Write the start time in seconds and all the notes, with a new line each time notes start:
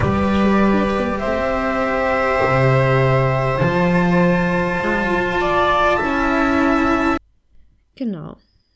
0.00 G3 G4 B4 D5
1.18 C4 C5 E5
2.43 C3
3.57 F3 F4 A5
4.80 F4
5.40 D5
5.97 C#4 E4 E5